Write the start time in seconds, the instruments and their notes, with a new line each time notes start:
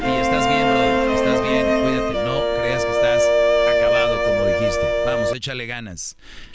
0.00 cello A3, viola C4, violin C5 F5
1.07 violin D#5
2.12 cello A#3, viola F4, violin A#4 D5